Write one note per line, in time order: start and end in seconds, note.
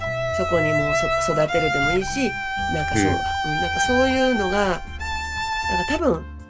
0.00 1.47 E5
1.47 1.97 F5
2.00 4.99 G5
4.99 5.99 A5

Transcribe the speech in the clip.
そこにもうそ育てるでもいいし、なんかそう、うんなんかそういうのが、なんか多分、